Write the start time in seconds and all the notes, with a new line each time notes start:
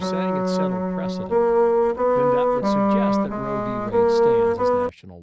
0.00 F#3
1.29 A#3
1.96 B3
2.61 G3
3.29 G#3
3.91 A#3
4.56 B3